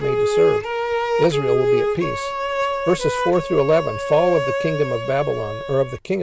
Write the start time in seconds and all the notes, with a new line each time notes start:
0.00 G#4
0.64 A#4
1.31 G#4
2.00 C#5
2.99 B4
3.34 C#5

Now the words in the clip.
made to serve. Israel will be at peace. Verses 4 through 11 Fall of the kingdom of Babylon, or of the king